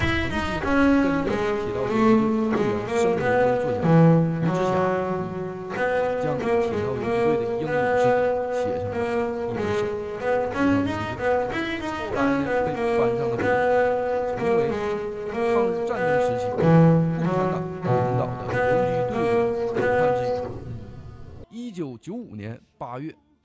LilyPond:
\new Staff \with { instrumentName = "double bass" } { \time 4/4 \tempo 4 = 94 e'8 dis'8 cis'4 gis4 a4 | gis8 ais8 b4 e4 fis4~ | fis4 b4 ais8 gis8 ais4 | b2 ais4 gis4 |
b8 cis'8 dis'8 b8 e'8 dis'8 cis'8 b8 | ais4 b4. ais8 gis4 | ais4 b4 e4 fis4 | b,4 b4 ais4 b4 | }